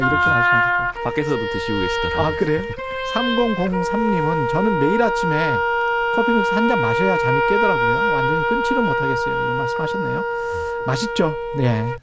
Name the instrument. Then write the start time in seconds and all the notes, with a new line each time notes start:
oboe
0.00 F4
0.95 A#4
2.77 C5
3.71 A#4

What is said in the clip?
이렇게 말씀하셨고. 밖에서도 드시고 계시더라고요. 아, 그래요? 3003님은 저는 매일 아침에 커피 믹스 한 잔 마셔야 잠이 깨더라고요. 완전히 끊지는 못하겠어요. 이런 말씀 하셨네요. 맛있죠? 네.